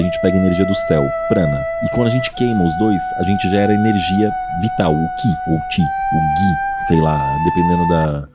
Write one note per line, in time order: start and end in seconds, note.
0.00 2.31 E5
2.32 5.77 F#5
5.77 6.92 G5
6.92 8.05 A5